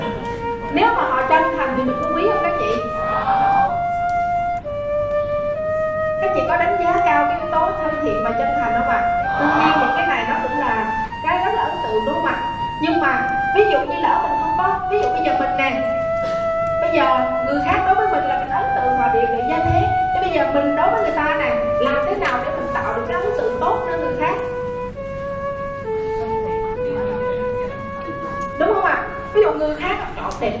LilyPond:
\new Staff \with { instrumentName = "flute" } { \time 4/4 \tempo 4 = 65 ais'4 c''4 d''4 dis''8 g''8 | f''4 d''4 dis''4 f''4 | dis''4 f''4 g''4 a''4 | ais''2 g''4 a''4 |
fis''4 e''2 fis''4 | g''4 fis''4 e''4 d''4 | cis''4 b'2 cis''4 | a'4 b'4 cis''2 | }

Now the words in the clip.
nếu mà họ chân thành thì mình có quý không các chị? Các chị có đánh giá cao cái yếu tố thân thiện và chân thành không ạ? Đương nhiên những cái này nó cũng là cái rất là ấn tượng đúng không ạ nhưng mà, ví dụ như lỡ mình không có, ví dụ bây giờ mình nè, bây giờ người khác đối với mình là mình ấn tượng và địa vị gia thế. Thế bây giờ mình đối với người ta nè, làm thế nào để mình tạo được cái ấn tượng tốt cho người khác? Đúng không ạ? Ví dụ người khác chọn đẹp,